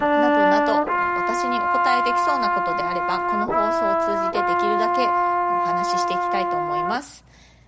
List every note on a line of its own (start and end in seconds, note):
0.00 0.87 D4
0.87 3.48 F4
3.50 4.34 E4
4.34 6.95 F4